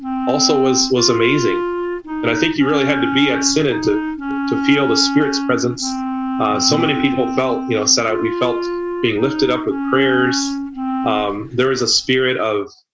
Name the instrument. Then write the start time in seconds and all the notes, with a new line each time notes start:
clarinet
0.00 C4
0.93 F4
2.04 D#4
2.56 C#4
3.68 D#4
4.16 C#4
5.78 C4
8.06 F4
9.12 D#4
9.65 C#4
10.72 C4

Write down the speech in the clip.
also was was amazing. And i think you really had to be at synod to to feel the spirit's presence uh, so many people felt you know said I, we felt being lifted up with prayers. Um, there was a spirit of